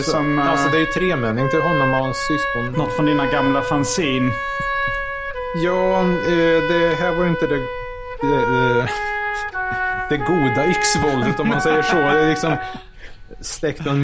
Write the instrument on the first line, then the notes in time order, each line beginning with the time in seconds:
oboe
0.00 C#5
1.36 C5
2.02 C#5
2.73 B4
4.02 C#5
5.34 B4
8.18 A#4
8.85 G#4
9.52 F#4
10.18 G#4
11.51 F#4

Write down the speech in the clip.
Så- som, eh, Alltså det är ju tremänning till honom och hans syskon. Något från dina gamla fanzine. Ja, eh, det här var ju inte det... det eh, det goda yxvåldet om man säger så. Det är liksom släkten